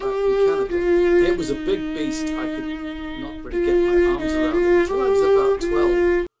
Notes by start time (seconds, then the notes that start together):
0.00 G4
0.69 F4
1.38 D#4
3.52 F4
4.18 D#4
4.52 F4
4.87 G4
5.60 F4